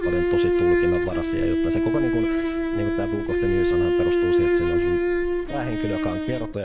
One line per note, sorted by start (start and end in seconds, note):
0.00 1.09 F4
1.12 3.28 E4
3.28 5.46 F4
5.47 6.53 D#4